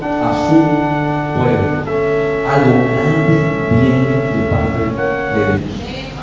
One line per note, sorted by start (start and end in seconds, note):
0.00 1.86 D4
0.00 0.63 D4
0.00 4.95 A4
0.00 1.85 F#5
0.63 1.86 D3
1.85 4.96 A3
1.85 5.57 C#4
1.85 4.95 E5
4.95 5.57 A#3
4.95 5.57 C#5
4.95 5.57 F#5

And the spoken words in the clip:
a su pueblo. Algo grande viene de parte de Dios.